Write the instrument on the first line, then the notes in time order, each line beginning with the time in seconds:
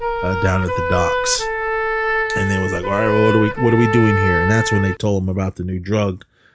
oboe
0.00 A#4
0.67 B4
1.38 A4
2.82 B4
3.56 A4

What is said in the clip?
uh, down at the docks. And they was like, all right, well, what are we what are we doing here? And that's when they told him about the new drug.